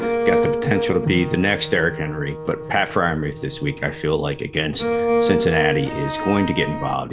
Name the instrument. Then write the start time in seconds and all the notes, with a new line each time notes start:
double bass
0.00 A#3
1.04 D#3
4.79 A#3
5.86 D#4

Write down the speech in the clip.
got the potential to be the next Derrick Henry. But Pat Freiermuth this week, I feel like against Cincinnati is going to get involved.